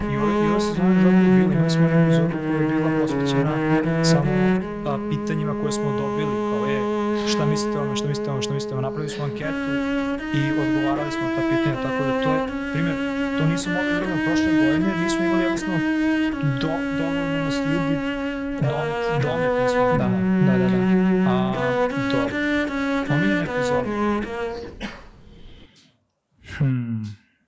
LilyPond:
\new Staff \with { instrumentName = "cello" } { \time 4/4 \tempo 4 = 78 gis4 fis4 e4 dis4 | cis8 dis8 e8 fis8 gis2~ | gis1~ | gis16 cis'4 dis'4 e'4 c'8.~ |
c'16 cis'4. d'8 dis'4 e'8.~ | e'16 dis'4 cis'2~ cis'8.~ | cis'16 ais8. b4 fis2 | b8 cis'8 d'8 cis'8 d'8 b8 gis8 ais8 | }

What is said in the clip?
I ove, I ove sezone je zapravo bilo, imali smo jednu epizodu koja je bila posvećena samo a, pitanjima koje smo dobili, kao e, šta mislite o ome, šta mislite o ome, šta mislite o ome, napravili smo anketu i odgovarali smo na ta pitanja, tako da to je, primjer, to nismo mogli da radimo prošle godine, jer nismo imali jednostavno do, dovoljno nas ljudi, a, Domet, da. domet nismo imali, da. Da, da, da. da. A, dobro. Omiljena epizoda. Hmm.